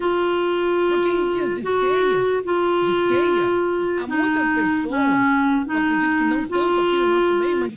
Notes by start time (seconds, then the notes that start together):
0.00 F4
1.62 F#4
2.43 F4
4.07 D#4
4.88 C#4
5.65 D#4
6.49 F4